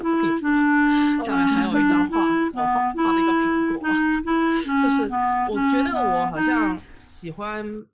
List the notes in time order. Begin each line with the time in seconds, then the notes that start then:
0.00 E4
0.40 D4
1.25 C#4
1.71 D4
2.08 E4
2.53 B3
2.94 E4
3.80 D#4
4.23 E4
4.64 C#4
5.08 B3
5.52 C#4
5.90 B3
6.33 D#4